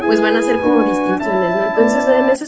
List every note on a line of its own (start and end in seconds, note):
0.00 0.59 E4
0.00 0.60 G#4
0.00 1.19 B4
0.00 1.18 G#5
0.62 1.20 D4
0.62 1.20 F#4
1.19 1.77 C#4
1.19 2.36 E4
1.19 1.75 E5
1.19 2.36 A5
1.75 2.36 B3
1.75 2.34 D5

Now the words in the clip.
pues van a ser como distinciones, ¿no? Entonces, en ese